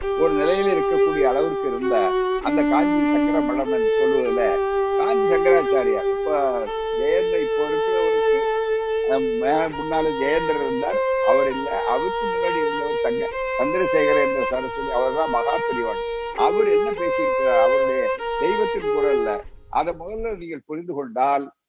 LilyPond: \new Staff \with { instrumentName = "violin" } { \time 4/4 \tempo 4 = 99 g'2. fis'4 | d'2 a'4 g'4~ | g'2. a'4~ | a'1 |
ais'2 c''4 ais'4~ | ais'2 c''2 | ais'2. gis'4 | c''2 ais'4 gis'4 | }